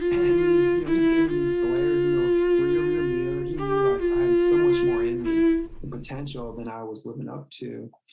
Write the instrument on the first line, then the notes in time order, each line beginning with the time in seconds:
viola
0.00 F4
0.87 E4
1.28 F4
3.58 G4
3.99 F4
5.24 E4